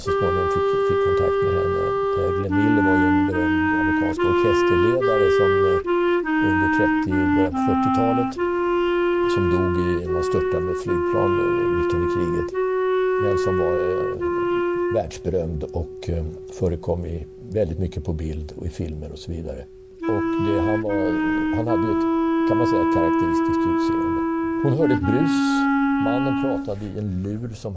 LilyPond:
\new Staff \with { instrumentName = "clarinet" } { \time 4/4 \tempo 4 = 72 g'2. d'4 | dis'4 f'4 g'4 f'8 dis'8~ | dis'8 d'8 c'4 f'2 | fis'4 f'2 fis'4~ |
fis'4 f'4 fis'2~ | fis'1 | e'4 dis'4 e'2~ | e'4.~ e'16 d'16 cis'2 | }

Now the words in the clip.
så småningom fick, fick kontakt med henne. Eh, Glenn Miller var ju en berömd amerikansk orkesterledare som eh, under 30 och början på 40-talet som dog genom att störta med ett flygplan eh, mitt under kriget. Men som var eh, världsberömd och eh, förekom i, väldigt mycket på bild och i filmer och så vidare. Och det, han, var, han hade ju ett, kan man säga, karaktäristiskt utseende. Hon hörde ett brus. Mannen pratade i en lur som